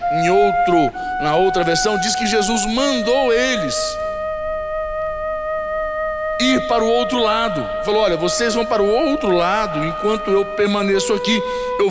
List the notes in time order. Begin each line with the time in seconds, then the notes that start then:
0.00 F5
0.92 F#5
2.75 D#5
10.92 B4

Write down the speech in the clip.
em outro, na outra versão, diz que Jesus mandou eles ir para o outro lado. Falou: "Olha, vocês vão para o outro lado enquanto eu permaneço aqui. Eu